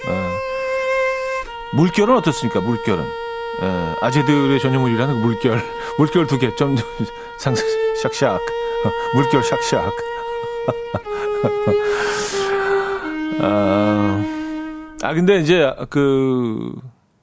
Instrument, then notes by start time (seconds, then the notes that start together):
violin
0.00 C5
1.45 A#4
7.45 A4
8.14 A#4
11.03 G#4
12.31 G4
13.01 D#4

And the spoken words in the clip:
예. 물결은 어떻습니까? 물결은. 예, 아재들의 전유물이라는 그 물결, 물결 두 개, 점, 상, 샥샥. 물결 샥샥. 아, 아, 근데 이제 그,